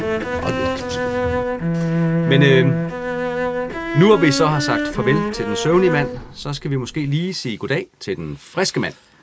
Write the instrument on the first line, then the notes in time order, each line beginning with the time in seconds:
cello
0.00 A3
0.23 B3
0.42 C4
0.79 B3
1.60 E3
2.89 B3
3.73 E4
4.11 C#4
4.52 D4
4.95 G#3
5.32 A#3
5.75 B3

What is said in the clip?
Og lidt Men øh, nu hvor vi så har sagt farvel til den søvnige mand, så skal vi måske lige sige goddag til den friske mand.